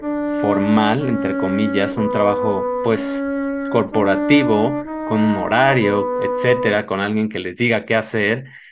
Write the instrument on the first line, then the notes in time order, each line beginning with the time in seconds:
bassoon
0.00 D4
0.98 C#4
1.95 B3
2.89 C#4
3.91 D4
4.84 D#4
5.79 B3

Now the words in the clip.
formal, entre comillas, un trabajo pues corporativo, con un horario, etcétera, con alguien que les diga qué hacer,